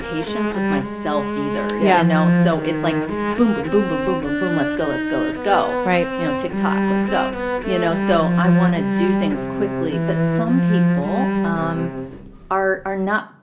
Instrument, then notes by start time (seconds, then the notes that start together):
cello
0.00 A#3
0.26 G#3
0.54 G3
0.81 G#3
1.96 F3
2.53 D#3
3.08 G#3
3.36 A#3
3.66 C4
4.23 D4
4.79 D#4
5.35 B3
5.91 C4
6.52 G3
7.07 C4
7.33 B3
7.62 A3
7.90 G3
8.19 F3
8.74 G3
9.33 C3
9.91 E3
10.47 F3
11.02 G3
11.54 C3